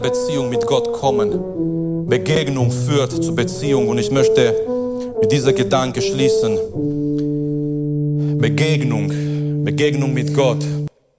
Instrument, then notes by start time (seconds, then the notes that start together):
tuba
0.00 B3
0.52 A#3
1.02 G#3
1.31 F#3
1.55 E3
2.06 F#3
2.60 B2
3.11 E3
3.40 F#3
3.62 G#3
4.15 A3
4.65 B3
5.15 A3
5.43 G3
5.69 F#3
5.95 G3
6.18 A3
6.75 D3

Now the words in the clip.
Beziehung mit Gott kommen. Begegnung führt zur Beziehung und ich möchte mit dieser Gedanke schließen. Begegnung, Begegnung mit Gott